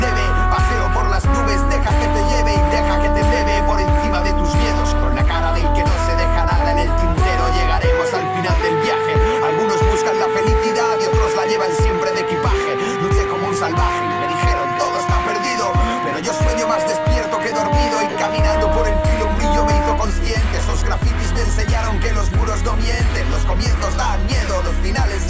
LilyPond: \new Staff \with { instrumentName = "trombone" } { \time 4/4 \tempo 4 = 96 fis'2 cis'4 d'4~ | d'1~ | d'8 e'8 d'8 e'4 d'8 e'8 fis'8~ | fis'8 b'8 fis'8 e'16 a'2~ a'16~ |
a'1 | g'2 f'2~ | f'2 dis'2 | d'4 dis'2 d'4 | }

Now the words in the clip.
leve paseo por las nubes. Deja que te lleve y deja que te leve por encima de tus miedos. Con la cara del que no se deja nada en el tintero, llegaremos al final del viaje. Algunos buscan la felicidad y otros la llevan siempre de equipaje. Luché como un salvaje y me dijeron todo está perdido, pero yo sueño más despierto que dormido y caminando por el filo un brillo me hizo consciente. Esos grafitis me enseñaron que los muros no mienten, los comienzos dan miedo, los finales